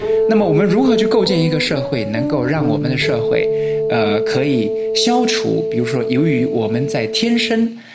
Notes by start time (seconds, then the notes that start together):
0.00 A3
0.42 G#3
0.85 A3
1.26 B3
1.72 C#4
2.12 D4
2.57 D3
3.00 A3